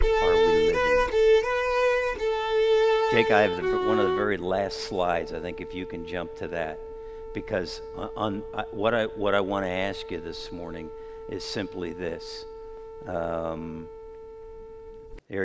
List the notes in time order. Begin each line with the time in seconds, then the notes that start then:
0.02 A4
0.72 B4
1.11 A4
1.43 B4
2.18 A4
3.60 F#4
4.32 A4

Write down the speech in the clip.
are we living it? Jake, I have the, one of the very last slides. I think if you can jump to that, because on, on what I what I want to ask you this morning is simply this. Um, there